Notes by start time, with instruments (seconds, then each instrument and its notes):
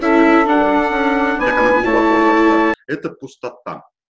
0.00 bassoon C#4, viola E4, saxophone A4, trumpet E5
0.45 viola D4, bassoon D4, trumpet F#5
0.89 bassoon C#4
1.38 bassoon B3, saxophone B4, trumpet G#5
1.83 bassoon A3, viola E4, saxophone C#5, trumpet A5